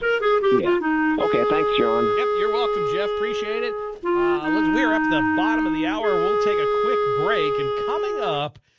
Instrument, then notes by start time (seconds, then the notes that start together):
clarinet
0.01 A#4
0.20 G#4
0.41 G4
0.62 F4
0.80 D#4
1.17 G#4
4.02 F4
4.40 D#4
6.00 G#4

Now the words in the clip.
Yeah. Okay. Thanks, John. Yep. You're welcome, Jeff. Appreciate it. Uh, look, we're up at the bottom of the hour. We'll take a quick break. And coming up,